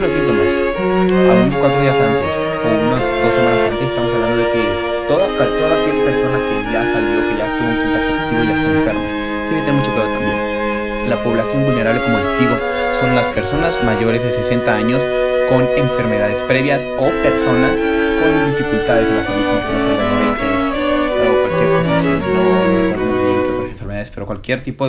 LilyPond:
<<
  \new Staff \with { instrumentName = "violin" } { \time 4/4 \tempo 4 = 81 cis''4. dis''8 f''4 dis''4 | f''4 d''2 dis''4 | gis''2 g''2 | gis''2. dis''4 |
f''8 e''8 f''4 fis''4 dis''4~ | dis''2. e''8 fis''8 | g''4 fis''2 e''4 | d''4 cis''8 d''16 e''16 cis''4 b'4 | }
  \new Staff \with { instrumentName = "violin" } { \time 4/4 gis'4 ais'8 c''8 cis''4.~ cis''16 ais'16 | c''4 ais'2 gis'4~ | gis'4 ais'2. | c''1 |
cis''2. b'4~ | b'2. a'4~ | a'2 d''4. cis''8~ | cis''8 b'4 ais'16 gis'16 ais'4 fis'4 | }
  \new Staff \with { instrumentName = "viola" } { \time 4/4 f'4 fis'4 gis'4 ais'4 | f'2. dis'4~ | dis'4 f'4 dis'2~ | dis'2. gis'4~ |
gis'2 fis'2~ | fis'2. e'4~ | e'4 d'8 e'8 d'8 cis'8 b8 cis'8 | d'8 fis'8 g'8 cis'8 fis'8 e'8 dis'4 | }
  \new Staff \with { instrumentName = "cello" } { \time 4/4 cis'4 fis4 cis4 dis4 | a4 ais2 c'4~ | c'4 d'4 dis'4 dis4 | gis1 |
cis'4 b4 ais4 b4~ | b2. c'4 | cis'4 d'8 cis'8 b8 a8 gis8 ais8 | b4 e4 fis4 b,4 | }
>>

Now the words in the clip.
los síntomas a unos cuatro días antes o unas dos semanas antes, estamos hablando de que toda, toda aquella persona que ya salió, que ya estuvo en contacto contigo, ya está enferma. Así que ten mucho cuidado también. La población vulnerable, como les digo, son las personas mayores de 60 años con enfermedades previas o personas con dificultades en la salud, como puede ser la diabetes o cualquier cosa así. No, no recuerdo muy bien qué otras enfermedades, pero cualquier tipo